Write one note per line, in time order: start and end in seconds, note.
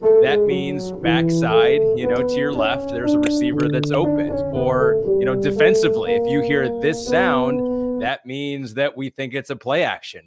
0.01 0.26 A3
0.26 0.48 G#3
0.48 0.99 F#3
1.03 1.49 E3
1.49 1.99 A3
2.03 2.53 B3
2.55 3.03 C#4
3.03 3.52 D4
3.52 4.02 D3
4.03 4.28 D4
4.29 4.54 C#4
4.54 4.78 B3
4.78 5.03 A3
5.06 5.56 G3
5.56 6.05 A3
6.05 7.06 A#3
7.06 8.07 B3